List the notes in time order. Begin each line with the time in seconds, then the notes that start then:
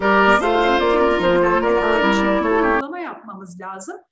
0.00 G3 G4 A#4 D5
0.39 A3 F4 C5 F5
0.79 A#3 D5
0.99 A#4
1.19 F3 C5
1.41 A4
1.60 A#3 A#4 D5
1.80 A3
1.98 G3 E4
2.42 A3 A4 C#5
2.62 G4